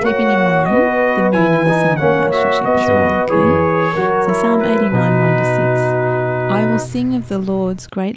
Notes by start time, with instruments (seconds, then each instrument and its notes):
0.00 tuba A#3, trombone F#4, horn C#5, trumpet F#5
0.65 tuba B3, horn B4, trumpet D#5
1.32 tuba E3, trombone E4, trumpet G#5
1.68 trombone D#4
1.96 tuba A#3, trombone C#4, horn C#5, trumpet F#5
2.31 trombone F#4, trumpet E5
2.64 tuba B3, horn B4, trumpet D#5
3.28 tuba E3, trombone G#4, trumpet C#5
3.92 tuba F#3, trombone F#4, horn A#4
4.27 trombone E4
4.59 trumpet B4
4.92 tuba B2, trombone D#4, horn F#4